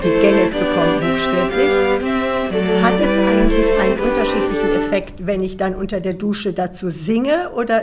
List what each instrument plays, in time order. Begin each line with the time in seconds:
0.00 cello A3, viola E4, violin A4 C5
0.52 cello B3, viola D4, violin G4 D5
1.00 cello C4, viola C4, violin E5
1.50 viola G3, cello B3, violin F5
2.00 cello C4, viola C4, violin E5
2.49 cello F#3, viola A3, violin A4 D5
2.98 cello G3, viola E4, violin B4
3.48 cello A3, violin A4 C5
3.74 viola D4
3.85 viola C4
3.96 cello B3, viola D4, violin G4 B4
4.23 cello C4
4.50 cello D4, violin A4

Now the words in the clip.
die Gänge zu kommen, buchstäblich. Hat es eigentlich einen unterschiedlichen Effekt, wenn ich dann unter der Dusche dazu singe oder